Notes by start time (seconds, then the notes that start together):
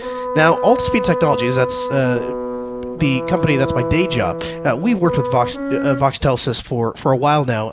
0.00 B3
2.00 B2
2.97 E3
5.00 B3
5.53 C#4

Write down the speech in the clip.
Now, Altispeed Technologies, that's uh, the company that's my day job. Uh, we've worked with Vox uh, Vox Telesys for for a while now.